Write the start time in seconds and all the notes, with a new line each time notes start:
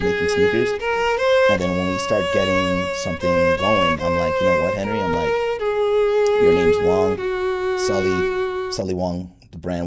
0.00 G#4
0.79 A#4
1.17 C5
1.59 C#5
3.20 C5
3.57 C#5
3.98 C5
4.83 A#4
5.58 G#4
7.17 F#4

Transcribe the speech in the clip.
making sneakers. And then when we start getting something going, I'm like, you know what, Henry? I'm like, your name's Wong, Sully, Sully Wong, the brand.